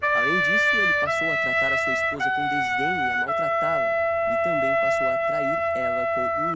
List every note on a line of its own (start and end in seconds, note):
0.01 1.06 D5
1.06 2.15 E5
2.19 3.27 F#5
3.27 6.54 E5